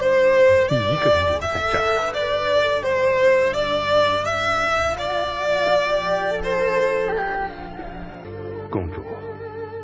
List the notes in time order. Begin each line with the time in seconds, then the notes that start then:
0.00 C5
0.68 D5
1.41 E5
2.13 D5
2.82 C5
3.53 D5
4.24 E5
4.98 D5
6.43 C5